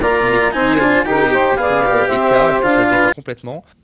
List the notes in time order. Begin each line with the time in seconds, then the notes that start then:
0.00 A#3 F4 D5 A#5
0.51 C4 D#4 C5 G#5
0.79 D4 F4
1.04 D#4 G4 A#4 G5
1.32 C5
1.56 B3 G#4 D5 F5
1.84 G4
2.07 C4 C5 E5
2.62 D4 F4 F5
2.89 B4